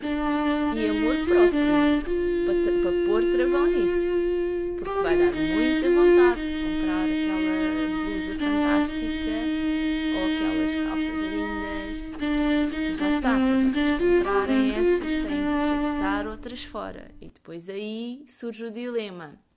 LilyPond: \new Staff \with { instrumentName = "viola" } { \time 4/4 \tempo 4 = 118 d'4. dis'4 f'8 d'4 | f'1~ | f'4. g'8 f'8 dis'4 f'8~ | f'8 dis'2.~ dis'8~ |
dis'8 d'4 dis'2~ dis'8~ | dis'1 | d'4 dis'8 d'8 c'4 d'8 f'8 | g'8 c'8 f'8 dis'8 d'2 | }